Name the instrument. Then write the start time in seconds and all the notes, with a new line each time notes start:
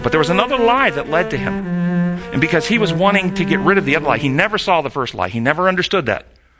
cello
0.00 B3
0.50 C4
0.78 A#3
1.06 A3
1.35 G3
1.63 F3
2.18 A#3
2.74 E3
3.02 F#3
3.30 G3
3.84 D3